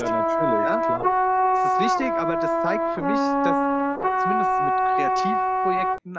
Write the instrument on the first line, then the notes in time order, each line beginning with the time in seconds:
trombone
0.00 E4
1.03 F#4
2.00 E4
2.99 C#4
4.02 F#4